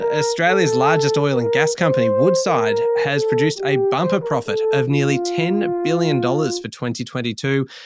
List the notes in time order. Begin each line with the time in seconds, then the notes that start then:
0.00 A#4
0.46 A4
1.31 A#4
1.79 C5
2.45 A#4
3.11 A4
3.56 G4
3.98 C5
4.21 A#4
4.46 A4
4.89 F4